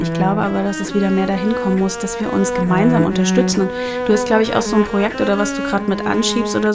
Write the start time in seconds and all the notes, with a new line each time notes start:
0.00 E3
0.45 E4
0.66 D#4
0.88 C#4
1.33 B3
1.79 A#3
2.23 B3
2.67 E3
3.09 F#3
3.57 B3
4.44 A#3
4.64 G#3
4.86 A#3
5.13 C4
5.33 C#4
5.78 G#3